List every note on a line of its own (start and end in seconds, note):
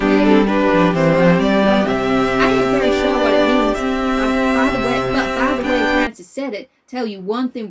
0.00 0.68 G3
0.00 0.23 B3
0.00 0.46 D4
0.00 0.23 G4
0.23 0.47 C4
0.23 0.47 A4
0.47 0.94 D4
0.47 6.07 G4
0.47 0.94 B4
0.73 0.94 F3
0.94 1.17 E3
0.94 1.64 C4
0.94 1.40 C5
1.17 1.38 F3
1.38 1.85 G3
1.38 1.87 D5
1.66 1.86 B3
1.86 2.79 C3
1.86 2.80 C4
1.86 2.80 E5
2.79 3.72 B3
2.79 3.75 D4
2.79 3.74 D5
3.74 4.67 C4
3.74 5.63 C4
3.74 5.62 E5
4.67 5.14 C3
5.14 5.61 C4
5.61 6.07 B3
5.61 6.07 D4
5.61 6.07 G5